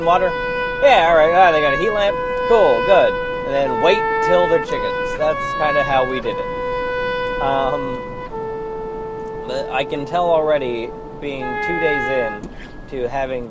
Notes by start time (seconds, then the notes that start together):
0.00 B4
1.06 C#5
2.06 B4
3.63 A4
4.67 B4
5.19 C#5
6.24 B4
8.29 A4
11.38 G#4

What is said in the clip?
and water. Yeah, all right. Ah, they got a heat lamp. Cool, good and then wait till they're chickens. That's kind of how we did it. Um, but I can tell already, being two days in to having